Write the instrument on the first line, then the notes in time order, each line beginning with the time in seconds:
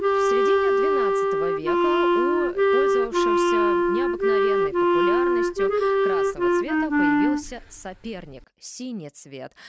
clarinet
0.00 G4
1.63 F4
2.53 G4
3.11 F4
4.18 G4
4.71 F4
5.56 G4
5.69 G#4
5.79 G4
6.37 F4
6.64 D#4
6.87 D4